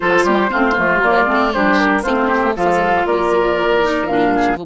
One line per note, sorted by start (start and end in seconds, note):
0.00 0.24 F3
0.00 0.50 F4
0.00 0.24 A4
0.00 1.01 C5
0.24 0.49 G3
0.24 0.50 G4
0.50 0.77 A3
0.50 0.76 C4
0.50 1.52 F4
0.76 1.02 F3
0.76 1.01 A3
1.02 1.27 A#3
1.02 1.25 A#3
1.02 1.53 D5
1.25 1.53 A3
1.25 1.51 C4
1.53 2.04 G3
1.53 2.02 D4
1.53 2.02 G4
1.53 1.78 C5
1.78 2.02 A#4
2.02 2.55 A3
2.02 2.53 C4
2.02 2.28 F4
2.02 2.53 C5
2.28 2.53 G4
2.55 3.05 F3
2.55 3.82 F4
2.55 3.06 A4
2.55 3.06 F5
3.05 4.07 A#3
3.05 4.34 A#4
3.05 4.06 D5
3.82 4.07 D#4
4.06 4.57 A#2
4.06 4.57 D4
4.06 4.57 F5
4.35 4.57 G#4